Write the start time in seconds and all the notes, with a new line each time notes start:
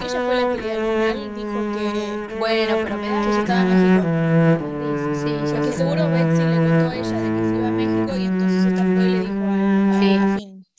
0.00 B3
0.60 A3
1.14 G#3
2.29 A3
2.88 G#3
3.47 F#3
4.02 E3
4.59 D3
5.76 E3
6.92 A2
8.09 F#3
9.25 G3